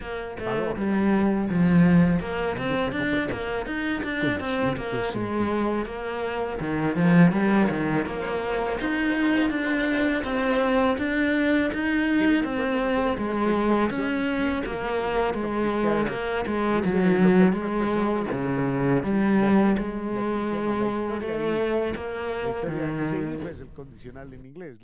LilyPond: \new Staff \with { instrumentName = "cello" } { \time 4/4 \tempo 4 = 82 ais8 a8 g4 f4 ais8 c'8 | d'8 ais8 dis'8 d'8 c'8 ais8 gis4 | ais4 dis8 f8 g8 dis8 ais4 | dis'4 d'4 c'4 d'4 |
dis'4 c'4 gis4 cis'4 | ais4 gis4 ais8 gis8 fis4 | gis4 cis4 g4 gis4~ | gis4 a4 ais4 dis4 | }